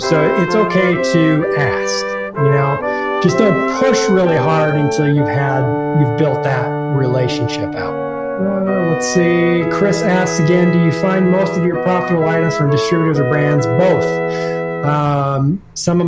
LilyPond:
<<
  \new Staff \with { instrumentName = "trumpet" } { \time 4/4 \tempo 4 = 128 c''4. d''8 e''4 d''4~ | d''4 c''4 d''4 e''4 | fis''4 g''2 fis''4~ | fis''1~ |
fis''2~ fis''8 dis''4.~ | dis''8 e''2.~ e''8~ | e''4 dis''4 e''4 cis''4 | dis''4 e''2. | }
  \new Staff \with { instrumentName = "horn" } { \time 4/4 g'4 a'8 b'8 c''4 b'4~ | b'4 a'4 g'2 | a'4 g'4 a'2~ | a'1~ |
a'8 cis''2 b'4.~ | b'1~ | b'2. a'8 gis'8 | fis'4 gis'2. | }
  \new Staff \with { instrumentName = "trombone" } { \time 4/4 e'4 f'4 g'2~ | g'4 e'4 d'4 c'4~ | c'4 d'4 a4 d'4~ | d'1~ |
d'8 cis'2 fis'4.~ | fis'8 gis'2.~ gis'8~ | gis'4 fis'4 e'2 | b1 | }
  \new Staff \with { instrumentName = "tuba" } { \time 4/4 c'4 f4 c'4 g4~ | g4 a4 b4 c'4 | a4 b4 cis'4 d'4 | d2.~ d8 d'8~ |
d'8 ais2 b4.~ | b8 e2.~ e8~ | e4 b4 gis4 a4 | b4 e2. | }
>>